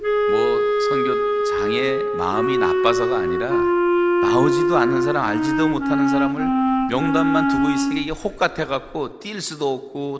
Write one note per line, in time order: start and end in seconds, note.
0.00 2.31 G#4
2.31 3.47 F#4
3.47 5.20 F4
5.20 5.76 D#4
5.76 6.33 C#4
6.33 6.91 C4
6.93 8.08 C#4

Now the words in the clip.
뭐 선교장의 마음이 나빠서가 아니라 나오지도 않는 사람, 알지도 못하는 사람을 명단만 두고 있으니까 이게 혹 같아갖고 뛸 수도 없고